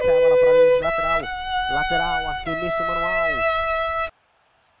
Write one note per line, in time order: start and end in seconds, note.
0.00 0.81 B4
0.81 1.22 E5
1.22 2.45 F#5
2.45 4.09 E5